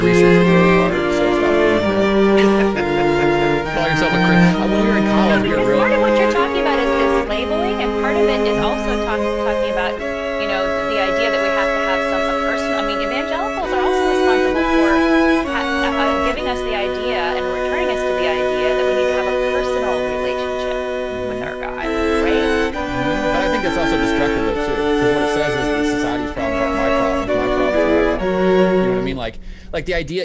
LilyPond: <<
  \new Staff \with { instrumentName = "violin" } { \time 4/4 \tempo 4 = 66 c''4 d''2 f''4 | g''4 dis''4 c''4 cis''4 | dis''2. e''4~ | e''2. fis''4 |
gis''4 fis''8 e''8 dis''2~ | dis''1 | e''8 fis''8 g''2 fis''4~ | fis''4 e''4 d''4 cis''4 | }
  \new Staff \with { instrumentName = "violin" } { \time 4/4 gis'8 g'8 f'4 ais'2~ | ais'2 gis'4. g'8 | gis'2 c''4 cis''4~ | cis''2. b'4~ |
b'4 cis''4 b'2~ | b'1 | a'4 b'4 a'2~ | a'4 cis''4 fis'8 gis'8 ais'4 | }
  \new Staff \with { instrumentName = "viola" } { \time 4/4 f'8 dis'8 d'4 g'4 f'4 | dis'2. cis'4 | c'2 gis'2~ | gis'2. fis'4 |
e'4 cis'4 fis'2~ | fis'1 | e'4 d'4 e'4 d'4~ | d'4 cis'4 d'8 e'8 fis'4 | }
  \new Staff \with { instrumentName = "cello" } { \time 4/4 f4 ais8 a8 g4 d4 | dis8 f8 g4 gis4 ais4 | gis2. cis'4~ | cis'2. dis'4 |
e'4 ais4 b2~ | b1 | c'4 b4 cis'4 d'4~ | d'4 ais4 b4 fis4 | }
>>